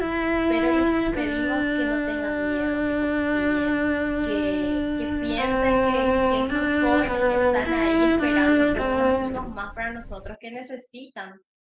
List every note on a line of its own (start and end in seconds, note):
0.00 1.13 E4
1.15 5.37 D4
5.37 6.50 C4
6.50 7.07 D4
7.07 7.64 B3
7.65 8.19 E4
8.19 8.75 D4
8.78 9.34 C4